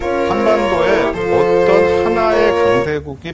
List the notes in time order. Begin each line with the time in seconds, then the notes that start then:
0.00 C#4 F4 A#4 C#5
0.30 C4
0.57 A#3
0.85 E4 A4
1.01 G4
1.13 F3 F4 A4 C5
2.29 A#3 A#4 C#5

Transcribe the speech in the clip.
한반도에 어떤 하나의 강대국이